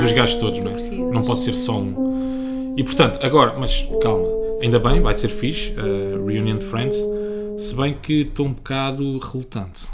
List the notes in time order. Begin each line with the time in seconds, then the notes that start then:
0.00 A#3
0.96 B3
1.95 C4
2.92 C#4
3.91 A3
4.85 G#3
5.80 G3
6.77 G#3